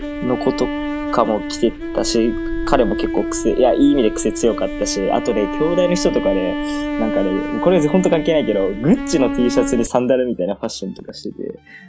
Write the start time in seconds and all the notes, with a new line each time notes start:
0.00 D4
1.79 E4
4.46 D4
8.95 C#4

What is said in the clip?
の子とかも来てたし、彼も結構癖、いや、いい意味で癖強かったし、あとね、兄弟の人とかね、なんかね、これ本当関係ないけど、グッチの T シャツにサンダルみたいなファッションとかしてて、